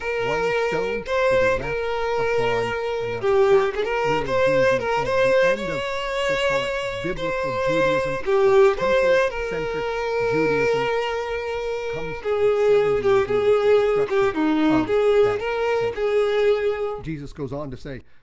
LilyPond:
\new Staff \with { instrumentName = "violin" } { \time 4/4 \tempo 4 = 113 ais'2 c''4 ais'4~ | ais'2 g'4 gis'16 ais'8. | c''4 ais'8 c''4 cis''4.~ | cis''4. c''2 g'8~ |
g'8 c''4 ais'2~ ais'8~ | ais'2. gis'4~ | gis'8 g'8 gis'4. g'8 dis'4 | gis'4 ais'4 gis'2 | }